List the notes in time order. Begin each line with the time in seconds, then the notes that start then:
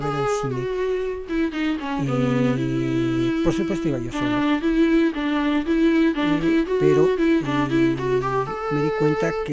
0.00 G#4
0.50 F#4
1.28 E4
1.52 D#4
1.79 C#4
2.07 B3
2.57 E4
4.12 D4
4.61 E4
5.14 D4
5.65 E4
6.14 D4
6.41 E4
6.66 F#4
7.17 E4
7.45 D4
7.69 E4
7.98 F#4
8.21 G4
8.46 A4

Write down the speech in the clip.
ver al cine, eh, por supuesto iba yo solo, eh, pero me di cuenta que